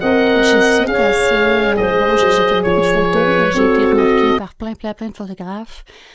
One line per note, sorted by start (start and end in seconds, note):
0.00 0.87 C4
0.00 0.86 A#4
0.00 0.89 D#5
0.00 0.87 F#5
0.86 1.76 C#4
0.86 3.51 G#4
0.86 1.78 C#5
0.86 1.75 F5
1.76 2.19 G#3
1.76 2.63 C5
1.76 2.62 D#5
2.19 2.64 F#3
2.62 3.53 F3
2.62 3.95 C#5
2.62 3.07 C#5
3.12 3.55 B4
3.54 4.39 C4
3.54 4.39 F#4
3.54 4.39 A4
3.97 4.39 D#5